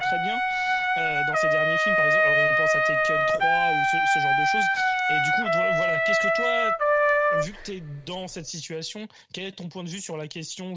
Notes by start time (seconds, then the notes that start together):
0.00 F#5
1.33 D#5
3.39 G5
4.76 F#5
5.45 E5
6.79 D5